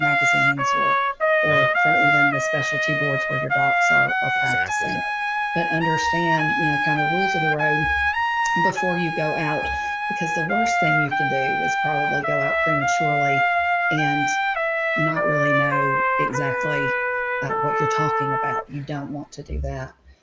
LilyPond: \new Staff \with { instrumentName = "trumpet" } { \time 4/4 \tempo 4 = 103 f''4 cis''4 dis''4 f''4 | dis''2 f''4 fis''4 | gis''2 ais''4 gis''4 | g''4 gis''4 ais''4 gis''4~ |
gis''2 f''4 g''4~ | g''4 e''4 f''2 | g''4 e''4 d''4 c''4 | b'2 a'2 | }